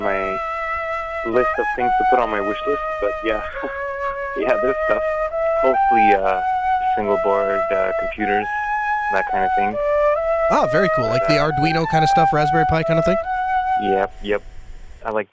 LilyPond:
\new Staff \with { instrumentName = "flute" } { \time 4/4 \tempo 4 = 136 e''2. dis''8 gis''8 | fis''4 dis''2. | cis''2 dis''2 | e''4 g''4 fis''2 |
e''2~ e''8 fis''8 gis''4~ | gis''4 fis''4 d''4 e''4 | dis''4 e''4 fis''8 g''16 a''16 g''4 | fis''4 e''4 fis''2 | }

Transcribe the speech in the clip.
my list of things to put on my wish list, but yeah, yeah, there's stuff. Mostly uh, single board uh, computers, that kind of thing. Ah, very cool. But, Like the uh, Arduino kind of stuff, Raspberry Pi kind of thing. Yep, yep. I like